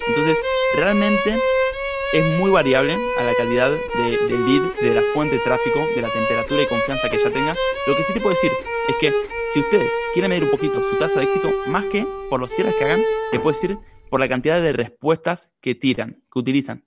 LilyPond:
\new Staff \with { instrumentName = "violin" } { \time 4/4 \tempo 4 = 139 ais'4 c''4 cis''4 c''4 | cis''2 b'2~ | b'4 ais'8 gis'8 fis'4 gis'4 | ais'2 cis''4 c''8 cis''8 |
dis''8 gis'8 ais'8 c''8 cis''4 c''4 | ais'4 gis'8 ais'2~ ais'8 | gis'8 g'2.~ g'8~ | g'4 a'2. | }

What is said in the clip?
Entonces, realmente es muy variable a la calidad del lead, de la fuente de tráfico, de la temperatura y confianza que ya tenga. Lo que sí te puedo decir es que si ustedes quieren medir un poquito su tasa de éxito, más que por los cierres que hagan, te puedo decir por la cantidad de respuestas que tiran, que utilizan.